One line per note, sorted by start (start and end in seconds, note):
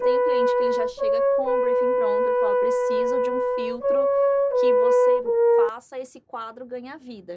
0.00 0.94 B4
0.97 1.44 C#5
1.44 3.81 B4
3.81 4.51 C#5
4.51 5.22 B4
5.24 5.69 A#4